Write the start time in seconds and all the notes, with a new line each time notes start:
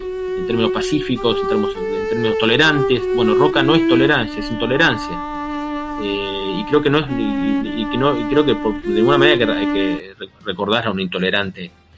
0.00 F#4
1.15 G4
1.75 A4
2.63 G4
2.97 F#4
3.53 E4
4.11 D4
7.06 C#4
7.64 D4
8.83 F4
9.40 D4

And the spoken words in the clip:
en términos pacíficos, en términos, en términos tolerantes. Bueno, Roca no es tolerancia, es intolerancia. Eh, y creo que no es, y, que no, y creo que por, de alguna manera hay que recordar a un intolerante.